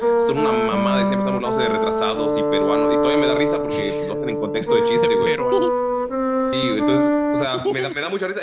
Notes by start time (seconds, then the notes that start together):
0.00 A#3
0.34 A3
0.70 G3
1.43 A3
2.14 D3
4.65 A#3
5.36 B3
6.08 C4
6.77 D4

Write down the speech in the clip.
son una mamada y siempre están burlándose de retrasados y peruanos. Y todavía me da risa porque pues, lo hacen en contexto de chiste, güey. Peruanos. Sí, entonces, o sea, me da, me da mucha risa.